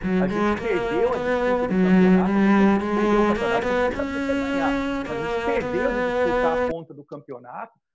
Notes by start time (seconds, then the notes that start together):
0.02 F#3
0.29 G#3
0.58 A#3
1.13 B3
1.69 F#3
2.24 G3
2.80 G#3
3.36 A#3
3.62 B3
3.94 C#4
5.05 A#3
5.61 B3